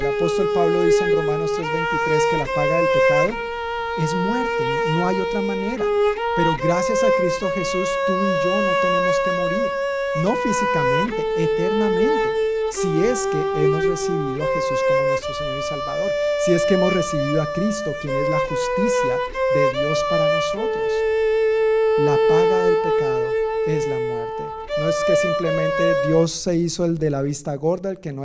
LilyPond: \new Staff \with { instrumentName = "violin" } { \time 4/4 \tempo 4 = 73 gis'2 ais'4 c''4 | ais'2. gis'8 ais'8 | c''4 cis''2.~ | cis''8 b'4 a'2 g'8~ |
g'4. c''4 d''4.~ | d''2 c''8 b'4 c''8 | d''4 a'2.~ | a'2 d''4 cis''4 | }